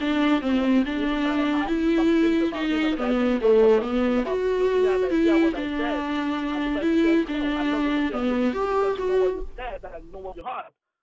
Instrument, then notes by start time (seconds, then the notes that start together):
viola
0.00 D4
0.41 C4
0.85 D4
1.67 E4
2.53 D#4
2.97 B3
3.41 A3
3.81 B3
4.26 F#4
5.10 E4
5.55 D4
6.81 E4
7.27 D4
8.12 B3
8.53 G4
8.98 F#4